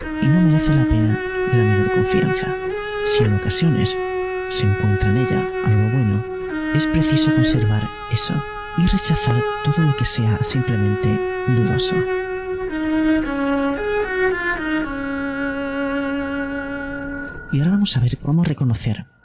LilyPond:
\new Staff \with { instrumentName = "cello" } { \time 4/4 \tempo 4 = 111 dis'2 fis'2~ | fis'4 gis'4 fis'2~ | fis'1 | dis'2 gis'2~ |
gis'2.~ gis'8 fis'8~ | fis'2.~ fis'8 dis'8~ | dis'8 cis'4 gis'8 fis'8 f'8 dis'8 cis'8~ | cis'1 | }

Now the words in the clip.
y no merece la pena la menor confianza. Si en ocasiones se encuentra en ella algo bueno, es preciso conservar eso y rechazar todo lo que sea simplemente dudoso. Y ahora vamos a ver cómo reconocer